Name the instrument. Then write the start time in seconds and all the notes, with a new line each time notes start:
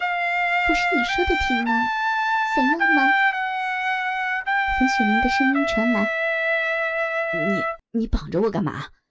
trumpet
0.00 F5
1.08 G5
1.65 A5
2.78 G5
3.32 F#5
4.45 G5
5.54 E5